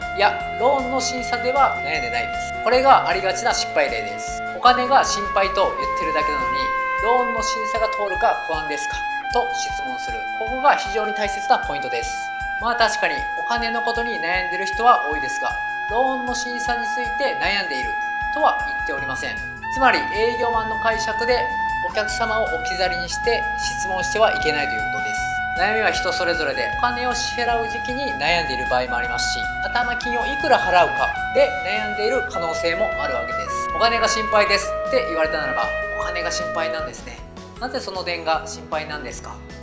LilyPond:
\new Staff \with { instrumentName = "trumpet" } { \time 4/4 \tempo 4 = 52 f''1 | cis''4 c''2 gis''4 | g''2. gis''4~ | gis''1~ |
gis''4 a''2 fis''4 | gis''4 fis''2 gis''4~ | gis''4 fis''4 gis''4 fis''4 | e''4 cis''4 dis''2 | }